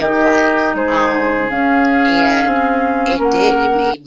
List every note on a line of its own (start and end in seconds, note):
0.00 0.74 D#3
0.00 1.50 D#4
0.00 0.75 G4
0.00 0.75 D#5
0.74 1.49 G#3
0.74 3.18 G#4
0.74 1.50 C5
1.50 3.93 C#4
1.50 2.43 C#4
1.50 3.18 F5
2.46 3.18 C4
3.18 3.93 A#3
3.18 3.93 A#4
3.18 3.94 F#5